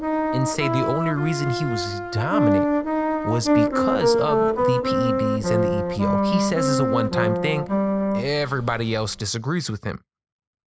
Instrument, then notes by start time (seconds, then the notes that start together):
bassoon
0.00 D#4
0.58 E4
1.15 F4
2.30 D4
2.84 D#4
3.44 D4
3.70 C4
3.99 A#3
4.25 A3
4.55 B3
4.82 C4
5.42 F3
5.97 G3
6.54 C4
7.10 F3
7.67 G3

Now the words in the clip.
and say the only reason he was dominant was because of the PEDs and the EPO. He says it's a one time thing. Everybody else disagrees with him.